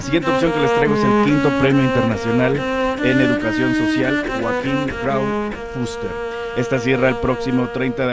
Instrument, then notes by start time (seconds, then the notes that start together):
cello
0.02 C#4
0.22 C4
0.43 A#3
0.86 G#3
1.28 C#4
1.71 C4
2.11 A#3
2.57 C4
2.97 D4
3.40 D#4
4.04 D4
4.27 C4
4.42 B3
4.66 C4
4.91 A#3
5.09 G#3
5.54 A#3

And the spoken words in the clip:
siguiente opción que les traigo es el quinto premio internacional en educación social Joaquín Grau Fuster. Esta cierra el próximo 30 de